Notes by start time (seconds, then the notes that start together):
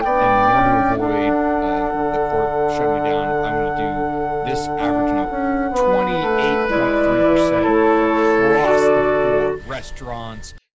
0.00 B3 D4 D5 G5
0.50 C#4
0.96 D4 A4 F#5
1.93 D3
4.78 D4
5.31 C#4
5.71 B3 B4
6.21 A3
6.68 G#3 E4 D5
7.17 E3
7.62 A3 A4 C#5
8.59 D3 F#4 D5